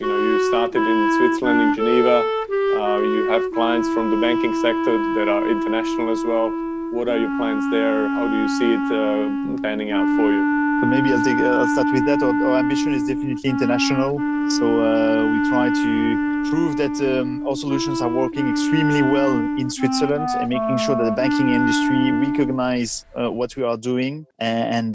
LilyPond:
\new Staff \with { instrumentName = "clarinet" } { \time 4/4 \tempo 4 = 85 fis'4 e'4 d'8 a'4 g'8 | fis'4 e'2.~ | e'2 cis'2~ | cis'2 d'2~ |
d'2. cis'4 | d'1~ | d'4 e'4 d'2 | c'8 b8 a4 d'2 | }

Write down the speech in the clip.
You know, you started in Switzerland in Geneva. Uh, you have clients from the banking sector that are international as well. What are your plans there? How do you see it uh, panning out for you? So maybe I'll take I'll start with that. Our, our ambition is definitely international. So uh, we try to prove that um, our solutions are working extremely well in Switzerland and making sure that the banking industry recognize uh, what we are doing, and,